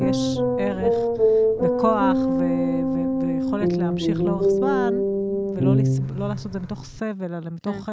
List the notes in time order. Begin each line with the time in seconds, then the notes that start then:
0.00 C4
0.35 B3
0.81 A#3
1.17 A3
1.59 B3
1.99 C4
3.61 F3
3.99 E3
4.18 F3
4.38 G3
5.59 C3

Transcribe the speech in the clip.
יש ערך וכוח ו- ו- ויכולת להמשיך לאורך זמן, ולא לסב... לא לעשות את זה מתוך סבל, אלא מתוך כן.